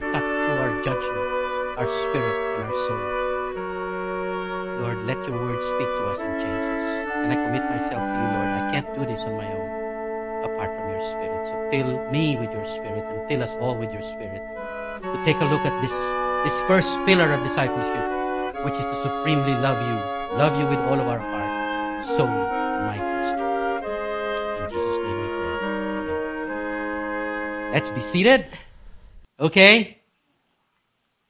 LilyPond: <<
  \new Staff \with { instrumentName = "flute" } { \time 4/4 \tempo 4 = 68 d''2 e''4 d''4 | cis''2 d''4 e''4 | fis''4 g''4 e''2~ | e''1~ |
e''4 a''4 gis''2 | fis''4 f''2 fis''4 | gis''4 fis''4 f''4 dis''4 | cis''2 c''2 | }
  \new Staff \with { instrumentName = "oboe" } { \time 4/4 a'4 b'4 cis''4 b'4 | ais'2 b'4 a'4~ | a'4 b'4 a'2~ | a'1~ |
a'8 b'8 cis''4 d''4 cis''4 | a'8 b'8 cis''2. | c''4 ais'4 gis'8 ais'8 c''4 | ais'2 gis'2 | }
  \new Staff \with { instrumentName = "clarinet" } { \time 4/4 fis'2 g'4 fis'4~ | fis'2. e'4 | d'8 cis'8 d'4 cis'2~ | cis'1~ |
cis'4 fis'2 f'4 | fis'4 gis'2 cis'4 | dis'4 cis'8 dis'8 f'8 g'8 gis'4 | f'4 dis'2. | }
  \new Staff \with { instrumentName = "bassoon" } { \time 4/4 d'4 b4 ais4 b4 | fis2 b4 cis'4 | d'4 g4 a2~ | a1~ |
a8 gis8 fis4 b4 cis'8 d'8~ | d'4 cis'2 ais4 | gis4 ais8 c'8 cis'4 gis4 | ais8 gis8 g8 dis8 gis2 | }
>>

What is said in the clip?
cut through our judgment, our spirit, and our soul. Lord, let your word speak to us and change us. And I commit myself to you, Lord. I can't do this on my own apart from your spirit. So fill me with your spirit and fill us all with your spirit to take a look at this, this first pillar of discipleship, which is to supremely love you, love you with all of our heart, soul, might, and strength. In Jesus' name we pray. Amen. Let's be seated. Okay?